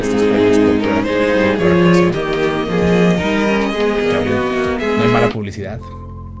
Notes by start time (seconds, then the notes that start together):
0.00 G#2 C4 D#4 G#4
0.79 C#4 A#4
1.03 G#3 D#4 G#4 C5
1.33 G3
1.58 F3 F4 C#5
2.12 D#3 A#3 G4 D#5
2.67 F3 G#4
3.16 G3 D#4 A#4
3.47 C#4
3.72 G#3 B3 G#4
4.00 A#3
4.25 B3 F#4
4.54 A#3
4.79 G#3 G#4 E5